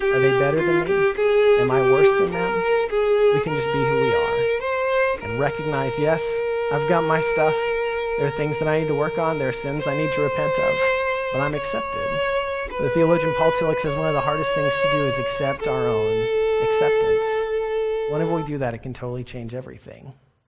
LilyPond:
\new Staff \with { instrumentName = "violin" } { \time 4/4 \tempo 4 = 104 g'4 f'8 g'8 gis'4 g'4 | ais'4 gis'4 ais'2 | c''4 ais'2.~ | ais'1~ |
ais'4 c''2. | cis''2 b'2 | cis''2. a'4~ | a'1 | }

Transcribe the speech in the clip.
Are they better than me? Am I worse than them? We can just be who we are and recognize yes, I've got my stuff. There are things that I need to work on, there are sins I need to repent of, but I'm accepted. The theologian Paul Tillich says one of the hardest things to do is accept our own acceptance. Whenever we do that, it can totally change everything.